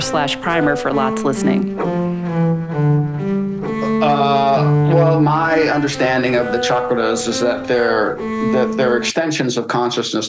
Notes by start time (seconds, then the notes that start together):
0.00 C4
0.50 B3
0.92 A3
1.34 G3
1.83 F3
2.27 E3
2.72 D3
3.17 G3
3.66 A3
4.55 D3
5.46 D4
5.92 C4
6.38 B3
7.28 C4
7.71 B3
8.20 A3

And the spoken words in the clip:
slash primer for lots listening. Uh, well my understanding of the chakras is that they're that they're extensions of consciousness